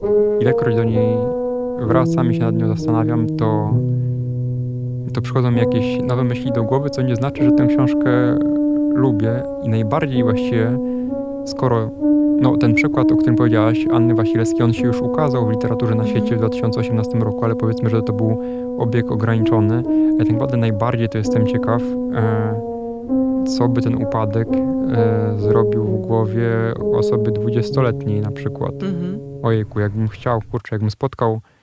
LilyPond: \new Staff \with { instrumentName = "tuba" } { \time 4/4 \tempo 4 = 65 gis8 ais8 b4 e4 dis4 | b,2 b4 cis'4 | d'2 cis'4 b4 | cis'4 d'4 dis'4 e'4 |
b1~ | b4 e'8 dis'8 cis'4 b4 | ais4 c'4 cis'8 c'8 ais8 gis8 | fis4 gis4 cis2 | }